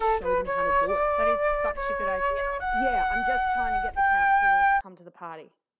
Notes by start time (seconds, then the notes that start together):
0.00 A4
0.23 B4
0.45 C#5
0.87 D5
1.75 C#5
2.59 F#5
3.95 G5